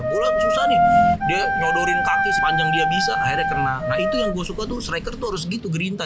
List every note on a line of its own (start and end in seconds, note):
0.00 0.57 D#5
0.57 1.15 F5
1.19 3.78 G5
3.78 4.35 D#5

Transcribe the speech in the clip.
Bola susah nih. Dia nyodorin kaki sepanjang dia bisa akhirnya kena. Nah itu yang gue suka tuh striker tuh harus gitu gerinta.